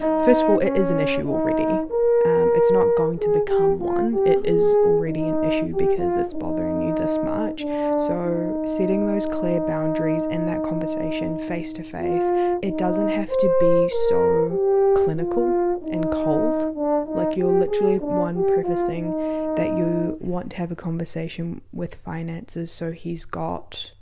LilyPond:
\new Staff \with { instrumentName = "horn" } { \time 4/4 \tempo 4 = 95 dis'4 cis'4 dis'4 ais'4~ | ais'4 gis'8 g'8 f'8 g'8 gis'4 | dis'4 g'8 f'8 dis'2 | d'4 dis'2.~ |
dis'2. f'4 | dis'4 c''4 ais'4 g'4 | f'4 dis'4. d'8 dis'8 g'8 | gis'8 d'8 g'8 f'8 dis'2 | }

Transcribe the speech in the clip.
First of all, it is an issue already. Um, it's not going to become one. It mm-hmm. is already an issue because it's bothering you this much. So, setting those clear boundaries in that conversation face to face, it doesn't have to be so clinical and cold. Like, you're literally one prefacing that you want to have a conversation with finances so he's got